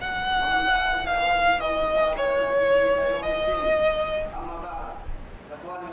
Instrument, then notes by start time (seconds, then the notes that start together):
violin
0.00 F#5
1.06 F5
1.60 D#5
2.17 C#5
3.22 D#5